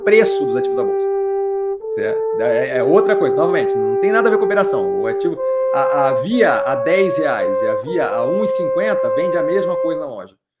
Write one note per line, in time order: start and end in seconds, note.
0.00 1.79 G4
1.80 2.69 A4
2.69 5.35 G4
5.35 6.25 C5
6.30 7.37 C#5
7.37 7.82 C5
7.85 8.08 A#4
8.08 10.09 C5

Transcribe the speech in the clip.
preço dos ativos da bolsa. Certo? É, é outra coisa, novamente, não tem nada a ver com operação. O ativo, a, a via a 10 reais e a via a 1,50 vende a mesma coisa na loja.